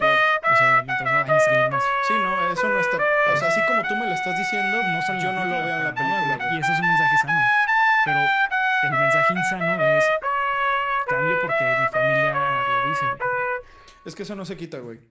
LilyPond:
\new Staff \with { instrumentName = "trumpet" } { \time 4/4 \tempo 4 = 141 dis''4 e''4 fis''8 e''8 dis''4 | cis''2 b'4 d''4 | e''4 fis''2.~ | fis''2 a''4 fis''8 g''8 |
a''4 gis''4 a''4 g''4 | fis''4 e''4 fis''8 e''8 dis''4 | cis''2 b'4 e''4 | dis''4 cis''2 b'4 | }